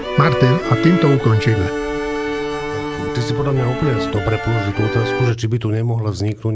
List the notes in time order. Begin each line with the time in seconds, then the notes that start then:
0.00 B3 F#4 B4 D5
0.60 C#4 E4 A4 E5
1.18 D4 F#5
2.38 D3
3.55 A3 C#4 E5
4.13 D4 F5
4.73 B3 G4 G5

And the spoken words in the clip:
Martin, a týmto ukončíme. Ty si podľa mňa úplne dobre položil tú otázku, že či by tu nemohla vzniknúť